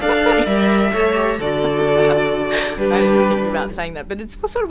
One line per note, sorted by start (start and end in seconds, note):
0.00 0.45 D4
0.00 0.46 A4
0.00 0.92 D5
0.00 0.46 F5
0.45 0.92 G3
0.45 0.92 A#4
0.45 1.38 E5
0.93 1.38 A3
0.93 1.14 A4
0.93 1.38 C#5
1.14 1.37 G4
1.38 2.76 D3
1.38 2.76 F#4
1.38 2.77 A4
1.38 2.78 D5
2.76 3.69 G3
2.76 3.69 D4
2.76 3.69 G4
2.76 3.70 B4